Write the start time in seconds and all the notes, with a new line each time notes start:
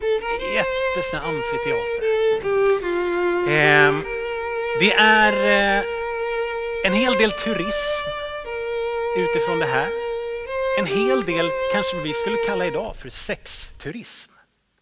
0.01 A4
0.21 A#4
0.38 C5
1.21 A#4
2.00 A4
2.43 G4
2.82 F4
3.61 G4
4.03 A#4
5.21 C5
5.66 A#4
6.85 C5
7.26 D5
8.45 A#4
10.46 C5
10.87 G4
11.28 C5
12.05 A#4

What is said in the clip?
En jättesnäll amfiteater. Ehm, det är eh, en hel del turism utifrån det här. En hel del kanske vi skulle kalla idag för sexturism.